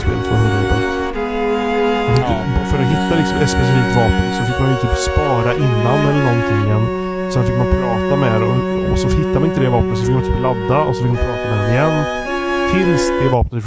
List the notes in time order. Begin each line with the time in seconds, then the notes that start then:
0.00 A#3 C#4 F#4 F#5
1.13 G#3 B3 G#4 F5
2.24 F#3 C#4 A#4 F#5
4.47 A#3 F#4 C#5
5.58 G#3 D#5 G#5
6.12 C#4 F4 C#5
6.67 F#3 F#4 A#5
10.04 A#4
11.13 B3 D#5 G#5
12.25 C#4 F4 C#5
12.82 B4